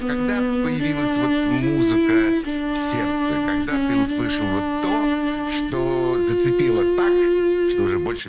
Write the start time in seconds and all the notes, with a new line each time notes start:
0.00 B3
0.79 D4
1.61 E4
2.44 D4
3.69 C#4
4.08 D4
5.72 F4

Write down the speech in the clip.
когда появилась вот музыка в сердце? Когда ты услышал вот то, что зацепило так, что уже больше